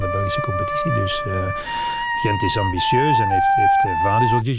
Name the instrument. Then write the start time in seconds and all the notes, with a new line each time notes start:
flute
0.00 D5
1.64 A#5
2.75 A5
3.30 G5
3.85 A5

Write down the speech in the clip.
de Belgische competitie. Dus eh, Gent is ambitieus en heeft, heeft Vadis